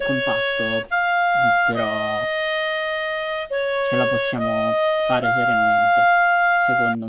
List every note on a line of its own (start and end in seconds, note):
0.00 0.85 C#5
0.90 1.74 F5
1.74 3.47 D#5
3.50 4.37 C#5
4.37 5.21 D#5
5.21 6.95 F5